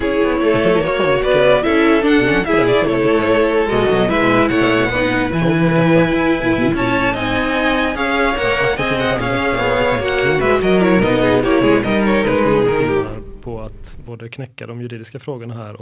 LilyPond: <<
  \new Staff \with { instrumentName = "violin" } { \time 4/4 \tempo 4 = 147 cis''2. d''4 | e''4 fis''4 e''8 d''8 cis''4~ | cis''4 dis''4 e''4 fis''4~ | fis''4 gis''2.~ |
gis''8 a''4 gis''2 f''8~ | f''8 fis''4 gis''8 fis''8 f''4.~ | f''8 fis''4 e''8 dis''8 cis''8 dis''4 | cis''4 dis''8 cis''8 b'4 ais'4 | }
  \new Staff \with { instrumentName = "violin" } { \time 4/4 gis'4 a'4 cis''4 b'4 | a'2 gis'4 a'4~ | a'2 b'4 cis''4 | b'1~ |
b'8 cis''4 dis''2 cis''8~ | cis''4. dis''4 cis''4.~ | cis''4. b'8 ais'4. gis'8 | g'8 gis'8 ais'4. gis'4 g'8 | }
  \new Staff \with { instrumentName = "viola" } { \time 4/4 e'2 fis'2 | e'4 d'8 cis'8 e'2~ | e'4 fis'4 e'2 | dis'4 e'2.~ |
e'4. dis'2 gis'8~ | gis'8 ais'4 gis'2~ gis'8~ | gis'8 fis'2 e'8 dis'4 | e'4 dis'2. | }
  \new Staff \with { instrumentName = "cello" } { \time 4/4 cis'8 b8 a4 ais4 b4 | cis'4 d'4 e'4 a4~ | a4 gis8 fis8 gis4 a4 | b4 e2 e'4~ |
e'8 cis'4 c'2 cis'8~ | cis'8 ais4 c'4 cis'4 b8~ | b8 ais4 gis8 fis4 b4 | ais8 gis8 g4 gis4 dis4 | }
>>